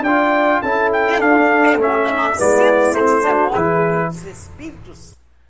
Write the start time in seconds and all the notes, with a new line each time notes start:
0.00 D4 F4 D5 G5
0.62 C#4 E4 A4 A5
0.92 G5
1.19 D4 F5
1.77 A3 C#4 E5
2.37 G#3 B3 E4 D5
2.92 A3 C5
2.98 C4
3.21 D4 F#4
3.51 E3 E4 G#4 B4